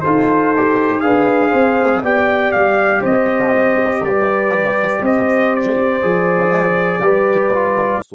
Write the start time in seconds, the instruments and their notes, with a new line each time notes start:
0.00 tuba D#4, trombone F4, horn A4, trumpet C5
0.56 trombone G4
1.00 tuba D4, trombone G#4, horn B4, trumpet F5
1.49 tuba C4, horn C5
2.02 tuba B3, trombone G4, horn D5, trumpet G5
2.51 tuba G3, trumpet F5
3.00 tuba C4, horn C5, trumpet D#5
4.02 tuba G3, horn B4, trumpet D5
5.01 tuba C4, horn C5, trumpet D#5
5.55 trumpet D5
6.02 tuba F3, trombone G#4
7.00 tuba G3, trombone G4, horn B4
7.53 trombone F4